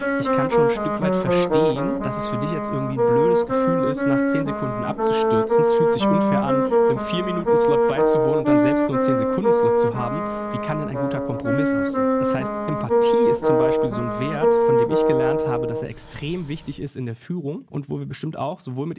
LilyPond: \new Staff \with { instrumentName = "bassoon" } { \time 4/4 \tempo 4 = 121 cis'8 c'8 ais8 gis8 fis8 f8 dis8 cis8 | gis2 ais4 c'4 | cis'4 gis4 a4 ais4 | g4 c'8 ais8 gis4 ais4 |
dis4 d'4 c'4 ais4 | gis2 cis4 cis'4 | c'4 gis4 ais4 dis4 | gis4 ais4 dis2 | }